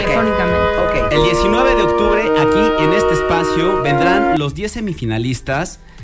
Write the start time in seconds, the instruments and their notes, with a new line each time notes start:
0.00 bassoon G#3, clarinet G#4, oboe B4, flute D#5
1.11 bassoon A#3, clarinet F4, oboe A#4, flute D5
2.20 bassoon D#3, clarinet D#4, flute D#5
2.75 clarinet F#4
3.32 bassoon D#4
3.83 bassoon C#4, clarinet F4, flute F5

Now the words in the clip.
Telefónicamente. Ok. El 19 de octubre, aquí en este espacio, vendrán los 10 semifinalistas.